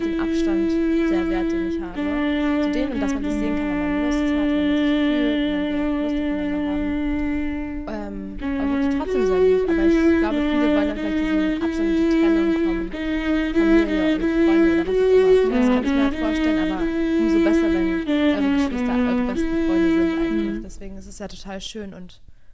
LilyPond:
\new Staff \with { instrumentName = "viola" } { \time 4/4 \tempo 4 = 93 e'2. d'4~ | d'8 cis'8 d'2.~ | d'1~ | d'4 cis'4 fis'4 e'4 |
d'4 dis'4 e'2 | dis'4 e'8 dis'8 e'4 fis'4 | b8 cis'8 dis'4 e'2 | d'8 cis'8 b4 e'2 | }